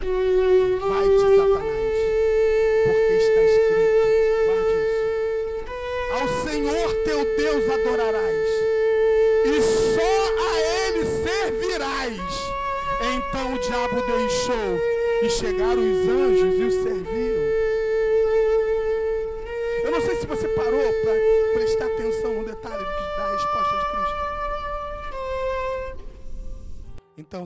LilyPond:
\new Staff \with { instrumentName = "viola" } { \time 4/4 \tempo 4 = 74 fis'4 g'4 a'2~ | a'2. b'4 | a'1~ | a'2. cis''4~ |
cis''8 b'4. ais'4 fis'4~ | fis'4 a'2. | ais'4 a'2. | d''2. c''4 | }